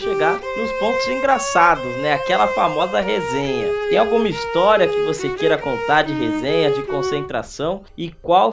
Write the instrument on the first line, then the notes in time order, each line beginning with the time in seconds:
violin
0.00 G4
0.41 C5
1.29 C#5
1.74 C5
3.01 A#4
3.45 G#4
4.31 A#4
4.74 G#4
5.18 F#4
5.37 G#4
5.60 A#4
6.04 D#4
6.46 G#4
6.87 F#4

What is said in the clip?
chegar nos pontos engraçados, né? Aquela famosa resenha. Tem alguma história que você queira contar de resenha, de concentração? E qual